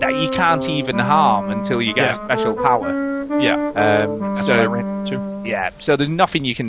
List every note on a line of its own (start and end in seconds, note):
0.00 0.46 C4
0.46 0.91 C3
0.91 1.84 G3
1.85 2.30 G#3
2.30 2.54 A3
2.55 2.79 B3
2.79 3.26 C#4
3.28 3.73 D4
3.73 4.18 D3
4.18 5.58 G3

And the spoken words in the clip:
that you can't even harm until you get Yeah. a special power. Yeah. Um, so I ran into. yeah, so there's nothing you can